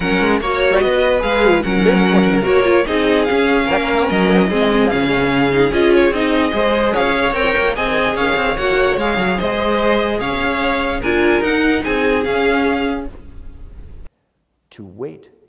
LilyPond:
<<
  \new Staff \with { instrumentName = "violin" } { \time 4/4 \tempo 4 = 147 fis''4 cis''4 dis''4 f''4 | fis''2 cis''4 dis''4 | f''2 dis''2 | f''2 dis''8 cis''8 dis''4~ |
dis''4 f''4 g''4 gis''4 | f''4 fis''4 f''4 dis''4~ | dis''4 f''2 gis''4 | fis''4 gis''4 f''2 | }
  \new Staff \with { instrumentName = "violin" } { \time 4/4 ais'4 cis''4 b'2 | ais'2. gis'4~ | gis'4 ais'2 gis'4~ | gis'1 |
c''4 cis''2 dis''4 | cis''2. c''4~ | c''4 cis''2 ais'4~ | ais'4 gis'2. | }
  \new Staff \with { instrumentName = "viola" } { \time 4/4 cis'4 fis'2 gis'4 | cis'2 fis'8 f'8 dis'4 | cis'2. c'4 | cis'4. dis'8 f'4 dis'4 |
gis'2 ais'4 gis'4~ | gis'4 fis'4 gis'2~ | gis'2. f'4 | dis'2 cis'2 | }
  \new Staff \with { instrumentName = "cello" } { \time 4/4 fis8 gis8 ais4 b4 gis4 | fis2 ais4 c'4 | cis'4 ais4 fis4 gis4 | cis2 cis'4 c'4 |
gis4 cis'4 c'8 ais8 c'4 | cis'8 c'8 ais4 gis8 fis8 gis4~ | gis4 cis'2 d'4 | dis'4 c'4 cis'2 | }
>>